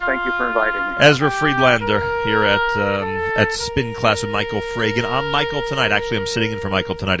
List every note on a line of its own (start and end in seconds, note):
0.00 1.17 F4
1.19 1.79 G4
1.79 2.99 A#4
2.99 3.58 A4
3.58 7.18 A#4